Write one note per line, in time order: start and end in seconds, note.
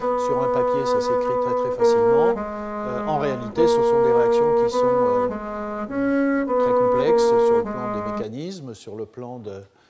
0.00 1.76 B3
1.78 2.34 A#3
2.34 3.51 G#3
3.55 4.71 A#3
4.71 5.28 B3
5.28 5.87 G#3
5.88 6.46 C#4
6.46 7.05 B3
7.05 7.63 A#3
7.63 8.22 G#3